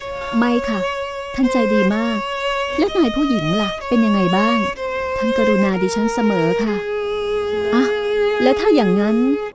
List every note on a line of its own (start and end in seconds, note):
0.00 1.43 C#5
1.43 1.90 C5
1.90 2.85 C#5
2.87 3.80 D#5
3.80 4.75 C#5
4.76 5.71 C5
5.72 6.66 A#4
6.66 9.52 G#4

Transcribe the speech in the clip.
ไม่ค่ะท่านใจดีมากและนายผู้หญิงล่ะ เป็นยังไงบ้างท่านกรุณาดิฉันเสมอค่ะอะและถ้าอย่างนั้น